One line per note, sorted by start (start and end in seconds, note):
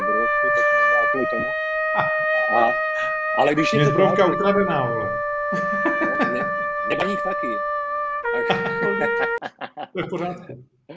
0.00 1.14 D5
1.14 3.50 D#5
3.56 8.24 D5
8.24 9.38 A#4